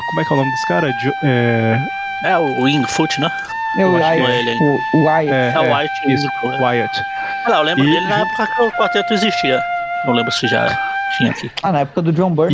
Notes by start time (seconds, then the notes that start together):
0.00 A#5
0.42 A5
0.87 G5
3.48 A5
5.25 G5
7.85 A5
8.72 F5
10.42 G5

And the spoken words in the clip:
Como é que é o nome desse cara? Jo- é, É o Wingfoot, né? Eu, acho que Wyatt, é ele, o, o Wyatt. é, É o é, White. Isso, Wingfoot. Wyatt. Sei lá, eu lembro E dele na época que o quarteto existia. Não lembro se já tinha aqui. Ah, na época do John Burnham.